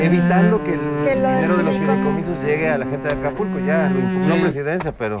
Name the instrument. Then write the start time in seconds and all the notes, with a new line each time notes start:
cello
0.00 F3
0.56 D3
1.12 G3
2.21 C3
3.39 F#3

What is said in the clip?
Evitando que el, Que el lo del dinero de los fideicomiso. fideicomisos llegue a la gente de Acapulco. Ya lo impugnó Sí. presidencia, pero...